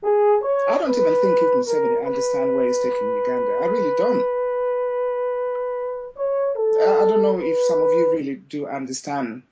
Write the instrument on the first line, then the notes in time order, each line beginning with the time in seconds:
horn
0.02 G#4
0.41 C#5
0.86 B4
1.66 A#4
2.04 B4
6.16 C#5
6.55 A4
7.39 B4